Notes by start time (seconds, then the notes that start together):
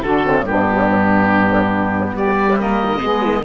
0.00 D3 D4 F#4 A4
0.24 C4
0.42 G2 B3 D4 G4
2.14 G3 G4 D5
2.57 A#3 A#4 D#5
3.01 G#3 B3 G#4